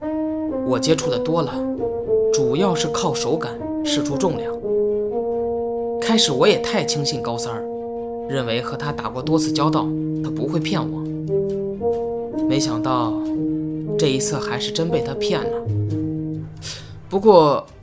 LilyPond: \new Staff \with { instrumentName = "tuba" } { \time 4/4 \tempo 4 = 117 dis'4 c'4 b4 c'8 ais8 | a4 ais2 dis'8 d'8 | c'8 ais8 gis4 ais2~ | ais1~ |
ais2 dis2~ | dis2 g4 ais4 | dis'2 dis4 gis4~ | gis4 ais8 gis8 ais8 gis,8 dis4 | }